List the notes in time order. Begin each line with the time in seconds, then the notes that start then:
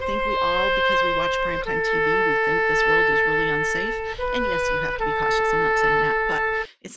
0.00 C5
1.65 A4
4.18 B4
4.99 A4